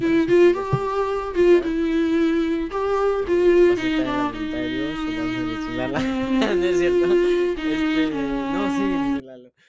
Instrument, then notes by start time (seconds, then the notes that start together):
viola
0.00 E4
0.28 F4
0.53 G4
1.34 F4
1.62 E4
2.71 G4
3.27 F4
3.77 D#4
4.05 D4
4.33 D#4
5.93 C4
6.47 F4
7.57 D#4
8.11 C#4